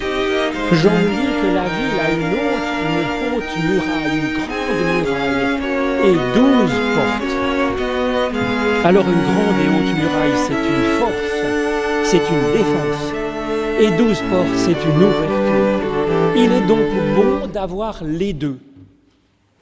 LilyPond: <<
  \new Staff \with { instrumentName = "violin" } { \time 4/4 \tempo 4 = 110 dis''4 f''2 g''4 | f''2~ f''16 g''4.~ g''16~ | g''16 gis''4 f''4 cis''4 dis''8.~ | dis''16 f''4 cis''4 dis''4 f''8.~ |
f''16 fis''2. e''8.~ | e''16 fis''2.~ fis''8. | e''2. d''4 | b'4 a'2 b'4 | }
  \new Staff \with { instrumentName = "violin" } { \time 4/4 g'4 c''8 gis'8 ais'2~ | ais'1~ | ais'16 gis'2 fis'4.~ fis'16~ | fis'16 gis'4 fis'2 gis'8.~ |
gis'16 ais'2 b'4 a'8.~ | a'1~ | a'2~ a'8 g'8 fis'4 | g'4 fis'8 g'8 a'4. g'8 | }
  \new Staff \with { instrumentName = "viola" } { \time 4/4 dis'2 d'4 dis'4 | d'2~ d'16 dis'4.~ dis'16~ | dis'4~ dis'16 cis'2 b8.~ | b4~ b16 cis'4 b4.~ b16~ |
b16 cis'2 d'4 e'8.~ | e'16 d'2.~ d'8.~ | d'2 cis'4 d'4~ | d'1 | }
  \new Staff \with { instrumentName = "cello" } { \time 4/4 c'8 ais8 gis8 f8 ais4 dis4 | ais2~ ais16 dis'4.~ dis'16~ | dis'16 c'4 cis'4 ais4 b8.~ | b16 gis4 ais4 b4 gis8.~ |
gis16 fis2 b4 cis'8.~ | cis'16 d'2 d4.~ d16 | a2 a,4 d4 | g4 d8 e8 fis8 d8 g4 | }
>>